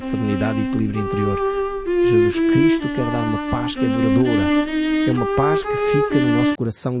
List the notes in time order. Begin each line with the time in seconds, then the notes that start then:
0.00 C4
0.94 G4
1.85 F4
2.34 E4
2.80 D4
3.75 C4
4.25 D4
4.66 D#4
5.16 G4
5.63 G#4
6.10 D4